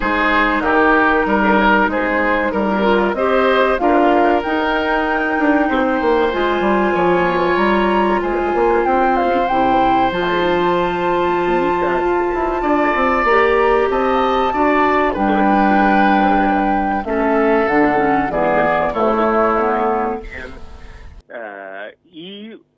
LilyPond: <<
  \new Staff \with { instrumentName = "flute" } { \time 4/4 \tempo 4 = 95 c''4 ais'2 c''4 | ais'4 dis''4 f''4 g''4~ | g''2 gis''2 | ais''4 gis''4 g''8 f''8 g''4 |
a''1~ | a''4 ais''4 a''2 | g''2. e''4 | fis''4 d''4 cis''2 | }
  \new Staff \with { instrumentName = "oboe" } { \time 4/4 gis'4 g'4 ais'4 gis'4 | ais'4 c''4 ais'2~ | ais'4 c''2 cis''4~ | cis''4 c''2.~ |
c''1 | d''2 dis''4 d''4 | b'2. a'4~ | a'4 gis'4 e'2 | }
  \new Staff \with { instrumentName = "clarinet" } { \time 4/4 dis'1~ | dis'8 f'8 g'4 f'4 dis'4~ | dis'2 f'2~ | f'2. e'4 |
f'1~ | f'4 g'2 fis'4 | d'2. cis'4 | d'8 cis'8 b4 a4 b4 | }
  \new Staff \with { instrumentName = "bassoon" } { \time 4/4 gis4 dis4 g4 gis4 | g4 c'4 d'4 dis'4~ | dis'8 d'8 c'8 ais8 gis8 g8 f4 | g4 gis8 ais8 c'4 c4 |
f2. f'8 e'8 | d'8 c'8 ais4 c'4 d'4 | g2. a4 | d4 e4 a2 | }
>>